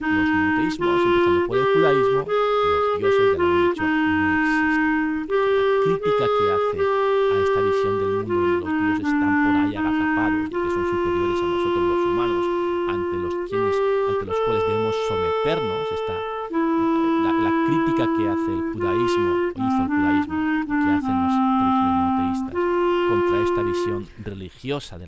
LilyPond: \new Staff \with { instrumentName = "clarinet" } { \time 4/4 \tempo 4 = 80 dis'4 f'4 g'4 gis'4 | g'8 f'8 dis'2 g'4 | gis'4 g'2 f'8 dis'8 | d'4 dis'4 f'2~ |
f'2 g'4 a'4~ | a'2 e'2~ | e'4 f'4 c'8 d'8 dis'8 d'8 | c'2 f'2 | }